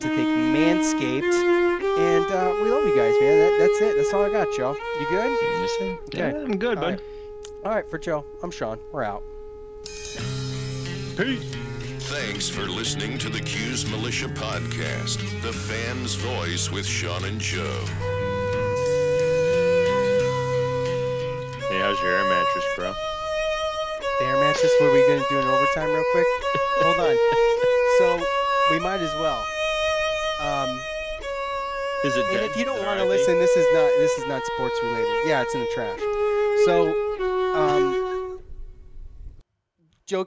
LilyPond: \new Staff \with { instrumentName = "violin" } { \time 4/4 \tempo 4 = 50 dis'4 f'8 g'8 gis'2 | ais'4 gis'2.~ | gis'1~ | gis'2. b'4~ |
b'2 cis''4 dis''4 | cis''8 b'8 cis''8 b'8 cis''8 ais'8 b'8 cis''8 | dis''2 cis''4. b'8~ | b'8 ais'4. gis'4 fis'4 | }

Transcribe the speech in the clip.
to thank Manscaped. And uh, we love you guys, man. That, that's it. That's all I got, Joe. You good? Yes, sir. Okay. Yeah, I'm good, All bud. right. All right, for Joe, I'm Sean. We're out. Peace. Thanks for listening to the Cuse Militia Podcast, the fan's voice with Sean and Joe. Hey, how's your air mattress, bro? The air mattress. What are we going to do in overtime, real quick? Hold on. So we might as well. Um, Is it and if you don't want to listen, this is not this is not sports related. Yeah, it's in the trash. So, um, Joe